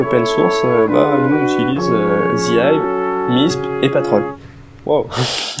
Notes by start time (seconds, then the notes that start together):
0.00 C#4 E4 A4 C#5
0.85 D4 F4 G#4 B4
1.31 F#4
1.75 F3 C#4 G#4 C#5
2.61 F#3 F#4 A4
3.49 C#3 G#4
3.90 F4